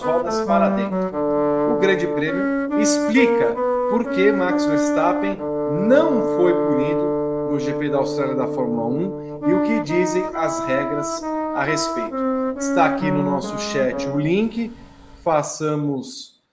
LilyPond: \new Staff \with { instrumentName = "bassoon" } { \time 4/4 \tempo 4 = 134 b8 a8 g4 fis8 d4.~ | d4 cis'4 d'4 ais4 | b4 cis'4 d'2 | d1~ |
d1~ | d4 d'4 dis'4 e'4~ | e'4 dis'4 e'4 c'4 | cis'4 fis4 gis4 cis4 | }